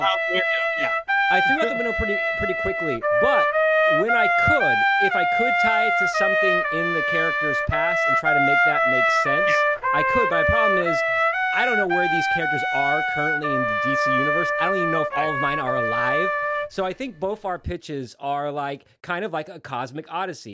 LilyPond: \new Staff \with { instrumentName = "trumpet" } { \time 4/4 \tempo 4 = 115 e''2 g''4 e''4~ | e''4.~ e''16 d''4 dis''4 f''16~ | f''8. g''4 f''2 dis''16~ | dis''8. d''2 e''4 f''16~ |
f''8. e''4 d''4 c''4 d''16~ | d''8. e''4 fis''4 g''4 fis''16~ | fis''4.~ fis''16 d''2~ d''16~ | d''4 cis''4 d''2 | }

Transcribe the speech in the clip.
out the window. Yeah. I threw out the window pretty pretty quickly, but when I could, if I could tie it to something in the character's past and try to make that make sense, I could. But my problem is, I don't know where these characters are currently in the DC universe. I don't even know if all of mine are alive. So I think both our pitches are like kind of like a cosmic odyssey.